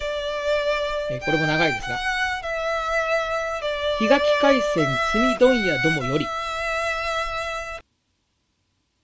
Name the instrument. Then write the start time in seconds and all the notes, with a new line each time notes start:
violin
0.00 D5
1.20 G5
1.82 F#5
2.42 E5
3.61 D5
4.77 E5
5.41 F#5
6.00 E5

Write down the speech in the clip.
えー、これも長いですが、日垣海戦積問屋どもより、